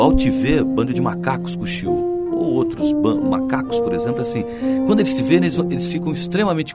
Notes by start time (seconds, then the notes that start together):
0.00 C4
0.91 F3
1.85 F4
2.27 E4
2.79 D4
3.21 C4
3.69 A#3
4.60 C4
5.53 F3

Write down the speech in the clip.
ao te ver, bando de macacos cuxiu, ou outros macacos, por exemplo, assim, quando eles te verem, eles, eles ficam extremamente